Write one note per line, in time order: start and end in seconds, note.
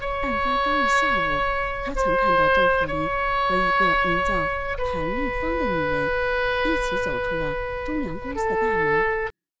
0.00 1.90 C#5
1.95 2.87 C5
2.87 4.77 C#5
4.77 8.35 B4
8.35 9.30 A4